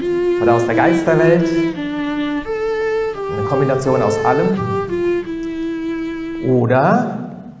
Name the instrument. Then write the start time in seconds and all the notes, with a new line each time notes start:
viola
0.00 F4
0.70 E4
1.07 F4
1.39 E4
1.75 D4
2.45 A4
3.13 G4
3.85 A4
4.56 G4
4.88 F4
5.25 E4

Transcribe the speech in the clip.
oder aus der Geisterwelt. Eine Kombination aus allem. Oder